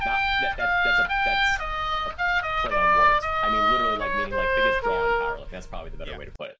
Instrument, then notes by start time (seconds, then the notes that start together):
oboe
0.00 G5
0.58 F5
1.08 G5
1.59 D#5
2.17 F5
2.42 D#5
2.70 D5
3.21 D#5
3.99 C#5
4.31 C5
4.82 A#4